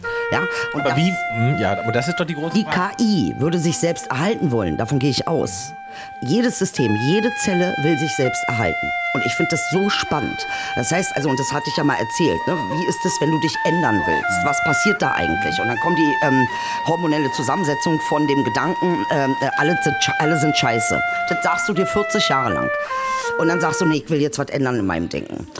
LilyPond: \new Staff \with { instrumentName = "trumpet" } { \time 4/4 \tempo 4 = 80 ais'4 f''2 g''4~ | g''1~ | g''4 gis''4 g''4 f''4~ | f''4 g''2 ais''4~ |
ais''2 a''4 f''4 | g''4 a''4 ais''2~ | ais''2 g''4 f''4~ | f''4 e''4 d''8 c''8 ais'4 | }